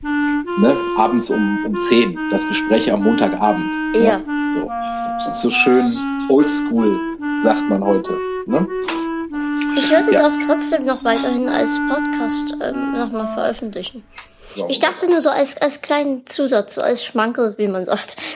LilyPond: \new Staff \with { instrumentName = "clarinet" } { \time 4/4 \tempo 4 = 142 d'4 f'2 dis'4 | f'4 dis'2 d'4 | dis'2 d'4 ais4~ | ais4 b4 cis'4 d'4 |
e'4 d'4. e'8 fis'4 | e'8 fis'8 e'4 d'2~ | d'2 cis'4 d'4~ | d'2 cis'4 a4 | }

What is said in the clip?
Ne? Abends um, um 10, das Gespräch am Montagabend. Ne? Ja. Ne? So. So schön oldschool, sagt man heute. Ne? Ich würde es ja. auch trotzdem noch weiterhin als Podcast ähm, nochmal veröffentlichen. Ich dachte nur so als, als kleinen Zusatz, so als Schmankel, wie man sagt.